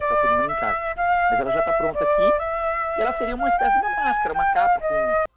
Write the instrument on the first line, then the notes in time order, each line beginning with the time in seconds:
flute
0.00 D5
0.48 E5
0.96 F5
1.45 E5
1.94 D5
2.39 E5
3.38 F5
3.58 G5
3.81 G#5
4.34 G5
4.55 F5
4.80 D#5